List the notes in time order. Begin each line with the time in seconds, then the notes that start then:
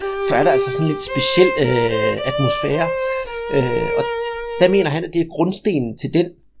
0.00 G4
1.06 C5
1.63 A#4
1.89 C5
2.16 D5
2.72 C5
3.25 A#4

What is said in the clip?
så er der altså sådan lidt speciel øh, atmosfære. Øh, og der mener han, at det er grundstenen til den